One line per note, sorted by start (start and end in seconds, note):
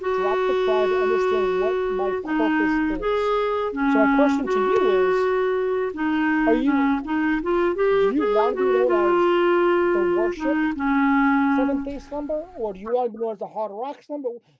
0.00 2.22 F#4
2.23 2.97 D#4
2.99 3.72 G#4
3.72 4.43 C#4
4.43 5.92 F#4
5.93 6.63 D#4
6.63 7.00 C#4
7.04 7.41 D#4
7.42 7.75 F4
7.75 8.12 G4
8.17 8.53 G#4
8.53 8.86 F#4
8.86 10.34 F4
10.36 10.73 D#4
10.75 11.87 C#4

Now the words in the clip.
drop the pride, and understand what my purpose is. So my question to you is are you do you want to be known as the worship seventh day slumber or do you want to be known as the hard rock slumber